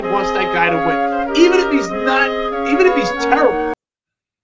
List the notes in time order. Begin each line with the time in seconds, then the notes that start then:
0.00 C4 G#4 D#5 G#5
0.62 C#4 C#5 F5
1.11 C5
1.25 G4 A#4 D#5
1.88 C4 G#4 D#5
2.50 C#4 C#5 F5
2.84 B3
3.11 C#4 F#5
3.18 A#3
3.47 D#4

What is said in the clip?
wants that guy to win, even if he's not even if he's terrible,